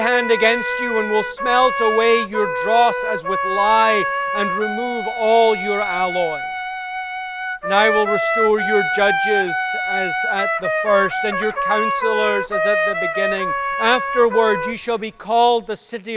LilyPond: \new Staff \with { instrumentName = "trumpet" } { \time 4/4 \tempo 4 = 130 b'2. cis''4~ | cis''4 b'2 cis''4~ | cis''2 fis''2~ | fis''1~ |
fis''8 d''4 e''4 fis''4 g''8~ | g''8 fis''2 e''8 dis''8 cis''8 | fis''8 cis''16 fis''16 cis''4 b'4 dis''4 | e''8 dis''8 cis''2 b'4 | }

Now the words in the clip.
hand against you and will smelt away your dross as with lye and remove all your alloy. And I will restore your judges as at the first, and your counselors as at the beginning. Afterward, you shall be called the city